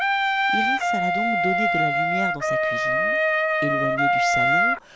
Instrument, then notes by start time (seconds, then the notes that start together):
trumpet
0.00 G5
0.80 F5
2.40 D#5
3.97 F5